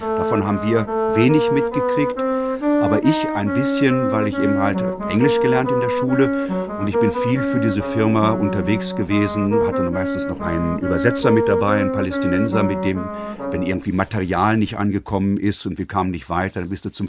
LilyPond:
\new Staff \with { instrumentName = "bassoon" } { \time 4/4 \tempo 4 = 139 a4 gis4 a4 ais4 | b4 c'4 d'4 dis'4 | cis'4 c'4 cis'4 fis8 gis8 | ais4 b4 cis'4 fis8 gis8 |
ais8 b8 cis'4 cis4 fis4~ | fis4 gis4 ais8 c'8 cis'4 | gis4 cis'4 ais4 c'4 | cis'4 fis4 gis4 cis4 | }